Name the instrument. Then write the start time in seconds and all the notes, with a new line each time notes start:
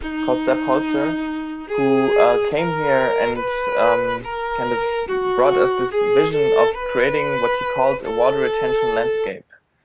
violin
0.02 D#4
1.67 G#4
2.56 A#4
3.35 B4
4.24 A#4
5.08 F#4
5.92 G#4
6.32 A4
6.73 B4
8.04 A4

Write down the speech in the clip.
called Sepp Holzer, who uh, came here and um, kind of brought us this vision of creating what he called a water retention landscape.